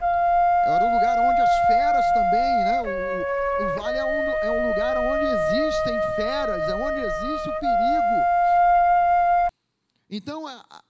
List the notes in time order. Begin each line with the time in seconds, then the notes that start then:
0.00 F5
2.84 C#5
3.81 D#5
7.61 F5